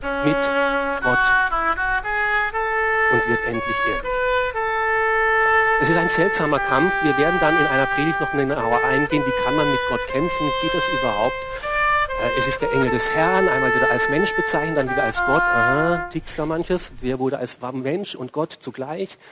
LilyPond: \new Staff \with { instrumentName = "oboe" } { \time 4/4 \tempo 4 = 119 cis'2 fis'4 e'8 fis'8 | gis'4 a'2 cis''4 | b'4 a'2.~ | a'4 g'2.~ |
g'4 a'4 b'2 | c''2. d''4 | c''4 ais'8 a'2~ a'8~ | a'4. g'8 f'2 | }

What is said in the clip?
mit Gott und wird endlich ehrlich. Es ist ein seltsamer Kampf. Wir werden dann in einer Predigt noch genauer eingehen, wie kann man mit Gott kämpfen? Geht das überhaupt? Äh, es ist der Engel des Herrn, einmal wieder als Mensch bezeichnet, dann wieder als Gott. Aha, tickt's da manches? Wer wurde als Mensch und Gott zugleich?